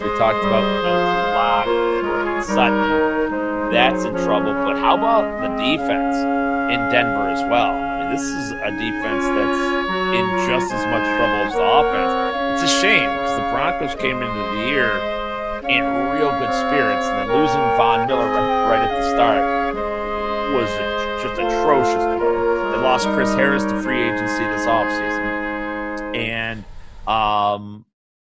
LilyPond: <<
  \new Staff \with { instrumentName = "flute" } { \time 4/4 \tempo 4 = 73 dis''4 f''4 cis''2 | c''4 cis''4 dis''4 f''4~ | f''2 gis''2 | ais''4 gis''4 fis''4 f''4~ |
f''4 dis''2 f''4~ | f''4 g''4 gis''8 g''8 f''4 | dis''2 f''4 cis''4 | dis''8 cis''8 c''2. | }
  \new Staff \with { instrumentName = "oboe" } { \time 4/4 c''2~ c''8 ais'16 gis'16 ais'4 | gis'1~ | gis'2. cis''4~ | cis''4 c''4 cis''2~ |
cis''4 c''2 cis''4~ | cis''2 dis''4. cis''8 | c''2. ais'4~ | ais'4 gis'2. | }
  \new Staff \with { instrumentName = "clarinet" } { \time 4/4 gis'2 f'4 dis'4~ | dis'4 cis'4. c'8 cis'4~ | cis'2~ cis'8 dis'8 f'4 | fis'8 f'8 dis'4 ais'4 gis'4~ |
gis'1~ | gis'4 ais'4 gis'2~ | gis'2 f'2 | dis'1 | }
  \new Staff \with { instrumentName = "bassoon" } { \time 4/4 gis8 g8 f8 gis8 ais8 gis8 g8 dis8 | gis8 fis8 f8 cis8 gis4 cis4~ | cis2. cis'4 | fis4 gis4 ais8 c'8 cis'4 |
cis4 gis2 cis'4 | c'4 ais4 c'4 cis'4 | gis2 a4 ais8 gis8 | g4 gis2. | }
>>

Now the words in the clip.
We talked about with no Drew Lock, no Courtland Sutton. That's in trouble. But how about the defense in Denver as well? I mean, this is a defense that's in just as much trouble as the offense. It's a shame because the Broncos came into the year in real good spirits, and then losing Von Miller right, right at the start was a, just atrocious blow. They lost Chris Harris to free agency this offseason. And um,